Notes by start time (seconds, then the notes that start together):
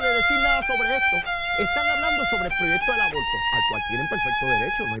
0.00 F5
0.61 G5
1.25 F5
2.50 G5
2.81 G#5
3.13 A#5
3.73 G#5